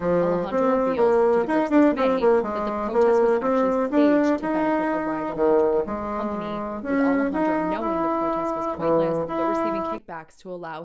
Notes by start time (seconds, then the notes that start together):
0.00 F3
0.50 C4
0.96 A#3
1.47 D#4
1.70 D4
1.96 C4
2.20 A#3
2.42 G#3
2.92 A#3
3.40 C4
3.90 D4
4.41 D#4
5.35 D#3
5.85 G#3
6.82 C#4
7.32 D#4
7.80 E4
8.78 E3
9.27 E4